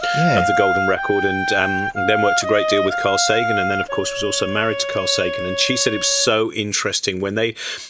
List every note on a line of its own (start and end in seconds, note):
0.00 0.95 F5
0.95 1.92 G5
1.94 2.41 F5
2.41 2.89 D#5
2.89 3.85 F5
3.88 6.30 C#5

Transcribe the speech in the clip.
Yeah. of the Golden Record, and um, then worked a great deal with Carl Sagan, and then of course was also married to Carl Sagan. And she said it was so interesting when they